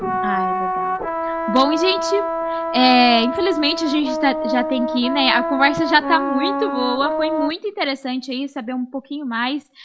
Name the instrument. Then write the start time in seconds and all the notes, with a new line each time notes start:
trombone
0.00 F#4
1.02 E4
4.02 D#4
5.01 E4
6.00 C#4
7.02 D#4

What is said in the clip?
Ai, legal. Bom, gente, é, infelizmente a gente tá, já tem que ir, né? A conversa já está muito boa, foi muito interessante aí saber um pouquinho mais